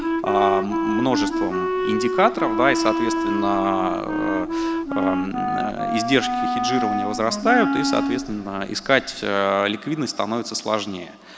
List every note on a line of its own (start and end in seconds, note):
0.00 0.21 E4
0.22 0.65 F#4
0.68 1.08 E4
1.08 1.29 D4
1.29 1.49 E4
1.49 2.33 F#4
2.35 4.03 E4
4.03 4.45 D#4
4.45 4.85 E4
4.85 5.27 C#4
5.30 5.72 B3
5.74 6.16 A#3
6.16 7.22 B3
7.22 7.42 G#3
7.42 8.26 C#4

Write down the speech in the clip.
множеством индикаторов, да, и, соответственно, издержки хеджирования возрастают, и, соответственно, искать ликвидность становится сложнее.